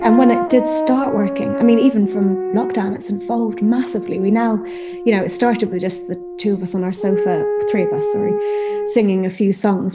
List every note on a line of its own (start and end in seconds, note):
0.00 0.48 F4
0.48 0.97 D#4
0.97 1.97 C#4
2.00 2.99 F#4
2.99 6.97 F4
6.97 8.97 G#4